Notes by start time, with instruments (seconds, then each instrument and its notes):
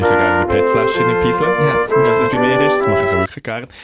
0.00 tuba A#3, trombone D4, horn F4, trumpet A#4
0.47 tuba A3, trombone C4, trumpet C5
0.70 horn G4
0.93 tuba F3, trombone F4, horn A4
1.37 tuba A#3, horn A#4, trumpet D5
1.88 tuba A3, trombone E4, horn A4, trumpet C5
2.31 tuba B3, trombone D4, horn G4, trumpet D5
2.79 tuba C#4, trombone E4, trumpet E5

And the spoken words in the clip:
ich ja gerne in eine PET-Flasche pinseln. ja, das wenn es bei gerne. mir ist, das mache ich ja wirklich gerne.